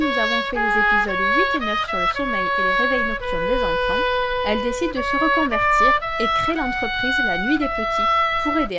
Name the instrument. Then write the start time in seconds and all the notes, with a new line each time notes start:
oboe
0.00 C#5
0.55 G#4
1.07 C#5
1.59 D#5
1.87 E5
2.14 C#5
3.20 B4
4.95 C#5
5.50 D5
6.00 E5
6.55 F#5
7.60 E5